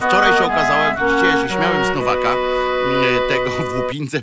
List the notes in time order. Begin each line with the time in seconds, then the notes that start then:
0.00 B3 F#4 D#5
0.24 A#3
0.47 G#3 G#4 E5
0.94 A#3 C#4 F#4 F#5
1.48 F#3 F#4 A#4
1.97 B3 B4 D#5